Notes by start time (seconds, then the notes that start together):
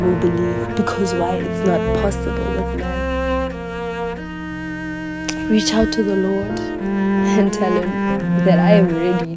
0.00 A#2
0.70 A#3
1.42 A3
2.08 A#3
2.81 C4
3.50 A#3
4.17 D#4
6.79 G3
7.47 G#3
7.85 G3
8.20 F3
8.90 A#3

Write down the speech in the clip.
will believe because why? It's not possible with man. Reach out to the Lord and tell Him that I am ready